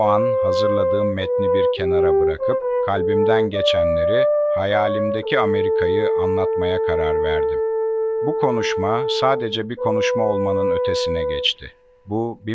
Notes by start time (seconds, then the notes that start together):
0.00 C5
1.18 B4
1.77 G4
2.38 C5
2.61 B4
2.92 A4
3.52 D5
4.69 C#5
5.22 A4
9.77 B4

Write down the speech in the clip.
an hazırladığım metni bir kenara bırakıp kalbimden geçenleri, hayalimdeki Amerika'yı anlatmaya karar verdim. Bu konuşma sadece bir konuşma olmanın ötesine geçti. Bu bir